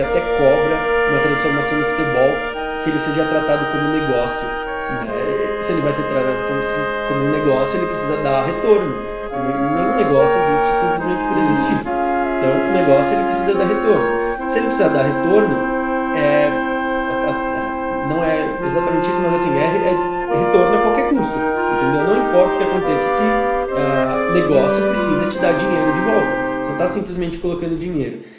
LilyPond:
<<
  \new Staff \with { instrumentName = "flute" } { \time 4/4 \tempo 4 = 71 f''2. g''4~ | g''2 dis''2~ | dis''2. f''4 | g''4 gis''4 f''8 e''8 f''4 |
g''1~ | g''2 a''2 | f''4 g''2 f''4 | dis''8 d''4. c''2 | }
  \new Staff \with { instrumentName = "oboe" } { \time 4/4 d''2. dis''4~ | dis''4. cis''8 c''2~ | c''2. cis''4~ | cis''4 c''4 gis'2 |
cis''4 c''2.~ | c''1 | d''4 ais'4. c''8 d''4 | c''8 d''8 b'4 g'2 | }
  \new Staff \with { instrumentName = "clarinet" } { \time 4/4 ais'1~ | ais'2 gis'2~ | gis'1 | ais'4 dis'4 f'2~ |
f'4 e'2.~ | e'2 f'2~ | f'4 dis'8 f'8 g'2~ | g'8 gis'8 g'8 f'8 dis'2 | }
  \new Staff \with { instrumentName = "bassoon" } { \time 4/4 ais2. dis'4~ | dis'2 gis2~ | gis2. cis'8 c'8 | ais4 gis4 cis'2 |
c'8 ais8 c'2.~ | c'2 f2 | ais4 dis4 dis'4 b4 | c'4 g4 c2 | }
>>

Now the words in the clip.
até cobra uma transformação no futebol que ele seja tratado como negócio. Né? Se ele vai ser tratado como, como um negócio, ele precisa dar retorno. Um ne- Nenhum negócio existe simplesmente por existir. Então, o negócio ele precisa dar retorno. Se ele precisar dar retorno, é, é, não é exatamente isso, mas assim, é, é retorno a qualquer custo, entendeu? Não importa o que aconteça se ah, negócio precisa te dar dinheiro de volta. Você não está simplesmente colocando dinheiro.